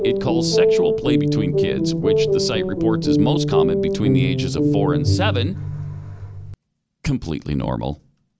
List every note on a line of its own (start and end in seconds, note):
0.00 0.25 G3
0.26 0.51 E3
0.51 1.01 A3
1.04 1.52 D3
1.52 1.76 G3
1.76 2.01 E3
2.03 2.27 A3
2.27 2.52 G3
2.52 2.76 F#3
2.76 3.01 E3
3.04 3.50 D3
3.50 4.00 G3
4.02 4.52 C3
4.55 5.04 D3
5.04 5.54 G2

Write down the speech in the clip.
It calls sexual play between kids, which the site reports is most common between the ages of four and seven, completely normal,